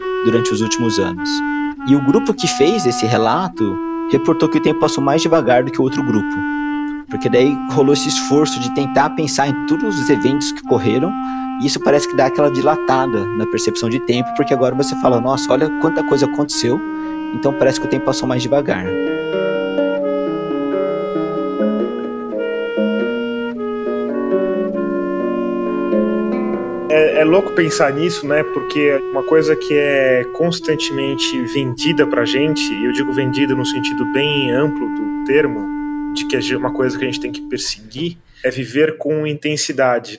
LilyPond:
\new Staff \with { instrumentName = "clarinet" } { \time 4/4 \tempo 4 = 51 fis'8 e'8 d'8 cis'8 b4 e'4~ | e'4 d'4 c'2 | d'4 c'4 f'2 | ais8 c'8 d'4 dis'2 |
ais'4 gis'2 ais'4 | gis'8 fis'8 f'2 gis'4 | fis'2 e'4 d'4~ | d'1 | }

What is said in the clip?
durante os últimos anos. E o grupo que fez esse relato reportou que o tempo passou mais devagar do que o outro grupo. Porque daí rolou esse esforço de tentar pensar em todos os eventos que ocorreram, e isso parece que dá aquela dilatada na percepção de tempo, porque agora você fala, nossa, olha quanta coisa aconteceu, então parece que o tempo passou mais devagar. É, é, louco pensar nisso, né? Porque uma coisa que é constantemente vendida pra gente, e eu digo vendida no sentido bem amplo do termo, de que é uma coisa que a gente tem que perseguir, é viver com intensidade,